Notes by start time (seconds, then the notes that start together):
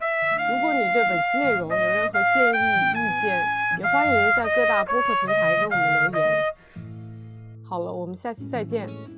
0.00 E5
0.38 F5
1.69 D#5
2.13 F5
2.53 G5
2.94 G#5
3.82 F5
4.43 D#5
4.87 C#5
5.27 D#5
5.70 F5
6.13 D#5